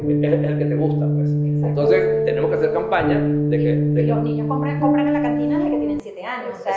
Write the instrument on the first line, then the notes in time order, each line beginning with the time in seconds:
tuba
0.00 D3
1.80 A3
3.00 D3
4.78 D4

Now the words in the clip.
es el que te gusta, pues. Entonces, tenemos que hacer campaña de que... y, los niños compran, compran en la cantina desde que tienen 7 años, o sea,